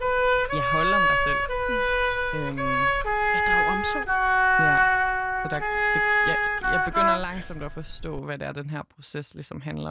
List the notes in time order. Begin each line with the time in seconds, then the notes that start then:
0.00 B4
0.48 C#5
1.48 B4
2.56 C#5
3.04 G#4
4.06 F#4
5.60 G#4
6.61 F#4
6.93 E4